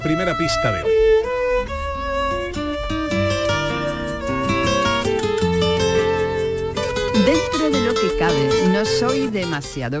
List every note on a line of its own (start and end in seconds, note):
0.00 0.83 E5
0.83 1.23 A4
1.23 1.66 B4
1.67 2.52 C#5
2.54 4.20 D5
4.20 5.04 C#5
5.04 6.73 A4
6.75 7.59 B4
7.61 9.29 A4